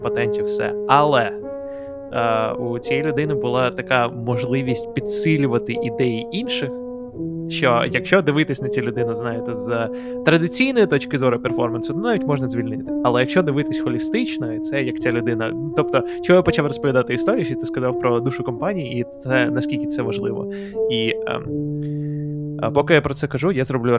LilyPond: \new Staff \with { instrumentName = "tuba" } { \time 4/4 \tempo 4 = 84 gis2 cis'4 b4 | ais8 gis8 fis4 b8 ais8 gis4 | ais4 b4 e4 fis4 | gis8 ais8 b2. |
e'4 c'4 d'4 dis'4~ | dis'4 e'4 f'4 ais4 | e'4 f'4 cis'4 d'4 | g4 a4 d2 | }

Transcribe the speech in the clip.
патентів, все. Але. Uh, у цієї людини була така можливість підсилювати ідеї інших, що якщо дивитись на цю людину, знаєте, з традиційної точки зору перформансу, то навіть можна звільнити. Але якщо дивитись холістично, це як ця людина. Тобто, чого я почав розповідати історію, що ти сказав про душу компанії, і це наскільки це важливо. І ем, поки я про це кажу, я зроблю